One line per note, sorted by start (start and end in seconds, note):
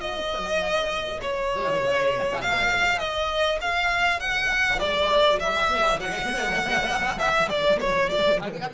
0.00 1.20 D#5
1.21 2.41 C#5
2.41 2.98 F5
2.98 3.58 D#5
3.61 4.19 F5
4.19 4.79 F#5
4.79 5.39 D5
5.39 5.99 E5
6.00 7.18 F#5
7.18 7.48 E5
7.49 7.79 D5
7.80 8.09 C#5
8.09 8.39 D5